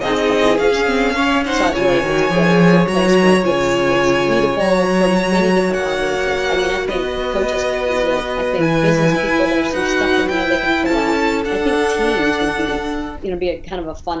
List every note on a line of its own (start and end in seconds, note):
0.00 0.58 C4
0.00 0.59 D#4
0.00 1.15 G#4
0.00 0.57 D#5
0.58 1.72 C#4
0.58 0.86 C#4
0.58 1.44 F5
0.86 1.14 C4
1.15 1.43 C#4
1.15 1.43 C#5
1.45 1.74 D#4
1.45 1.71 C5
1.45 1.74 F#5
1.71 2.02 C#3
1.71 2.03 F4
1.71 6.85 C#5
1.71 2.87 G#5
2.03 2.29 D#3
2.03 2.31 F#4
2.29 2.86 F3
2.29 2.86 G#4
2.86 3.45 F#3
2.86 3.42 F#4
2.86 3.44 A#5
3.42 4.59 C#3
3.42 4.57 F4
3.42 4.59 G#5
4.58 5.73 F#3
4.58 8.58 F#4
4.58 5.73 A#5
5.73 6.88 A#3
5.73 6.87 F#5
6.86 8.57 B3
6.86 10.86 B4
6.86 8.60 D#5
8.57 9.14 E3
8.57 9.73 E4
8.57 9.73 G#5
9.14 9.70 E4
9.70 10.28 D#4
9.70 10.31 F#4
9.70 10.28 F#5
10.28 10.86 E4
10.28 11.45 E4
10.28 10.85 G5
10.85 11.45 C#4
10.85 13.18 A4
10.85 11.42 A5
11.44 13.16 D4
11.44 13.16 F#5